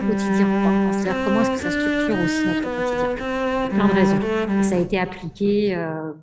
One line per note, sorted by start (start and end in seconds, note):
0.00 1.05 G3
1.06 1.59 C4
1.62 2.11 D4
2.11 2.63 D#4
2.63 3.16 B3
3.19 3.71 C4
3.71 4.21 G3
4.21 4.47 A3
4.48 4.74 G3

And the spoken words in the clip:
quotidien. C'est-à-dire comment est-ce que ça structure aussi notre quotidien, pour plein de raisons. Et ça a été appliqué, vous